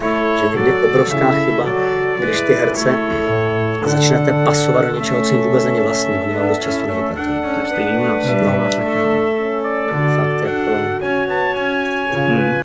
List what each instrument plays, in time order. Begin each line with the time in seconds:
0.00 double bass A3, horn E4, clarinet A4, trumpet C#5
0.54 double bass F#3, horn F#4, trumpet D5
1.08 double bass C#3, horn E4, trumpet E5
1.64 double bass F#3, horn F#4, trumpet D5
2.19 double bass G#3, horn E4, clarinet B4
2.75 double bass A3, clarinet A4, trumpet C#5
3.27 double bass A2
3.81 double bass D3, horn D4, trumpet F#5
4.94 double bass A3, horn C#4, trumpet E5
6.32 double bass B3, horn D4
6.60 double bass C#4, horn E4
6.86 double bass A3, horn C#4
7.15 horn D4, double bass D4, trumpet F#5
7.42 double bass C#4
7.71 double bass B3, clarinet B4
7.99 double bass A3
8.27 double bass G3, trumpet E5
8.79 double bass A3, clarinet A4
9.37 horn C#4
9.63 trumpet D5
9.91 double bass D3, horn F#4
10.44 double bass D4, trumpet F#5
11.01 double bass C#4, clarinet C#5, trumpet G#5
11.27 double bass B3, trumpet A5
11.54 double bass C#4, trumpet G#5
12.11 double bass C#3, horn F4
12.36 clarinet B4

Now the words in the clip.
Že někdy obrovská chyba, když ty herce začnete pasovat do něčeho, co jim vůbec není vlastní. Oni vám dost často nevykvetou. To je stejný u nás. No. No. U nás taky, no. Fakt jako... Hmm.